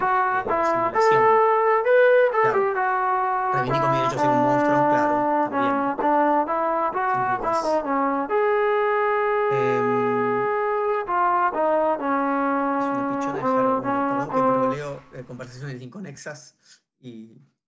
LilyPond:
\new Staff \with { instrumentName = "trombone" } { \time 4/4 \tempo 4 = 130 fis'4 e'4 a'2 | b'4 a'8 g'8 fis'2 | e'4 d'2. | cis'4 d'4 e'4 fis'4 |
e'8 dis'8 cis'4 gis'2~ | gis'1 | f'4 dis'4 cis'2~ | cis'4 c'4 cis'4 c'4 | }